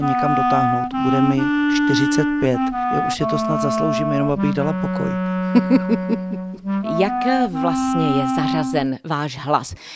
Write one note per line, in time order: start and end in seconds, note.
0.00 0.91 B3
0.91 1.35 C4
1.35 2.49 D4
2.50 2.70 C4
2.70 3.16 B3
3.18 4.32 A3
4.33 4.53 G3
4.53 6.58 F#3
6.62 6.82 G3
6.82 7.04 A3
7.04 7.49 B3
7.50 8.86 C4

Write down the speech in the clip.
někam dotáhnout. Bude mi 45. Já už si to snad zasloužím, jenom abych dala pokoj. Jak vlastně je zařazen váš hlas?